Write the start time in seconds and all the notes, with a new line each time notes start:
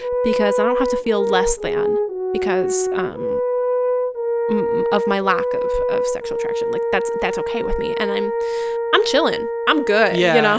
0.00 B4
1.04 A#4
1.57 G#4
2.08 F#4
3.13 B4
4.14 A#4
5.20 B4
6.20 A#4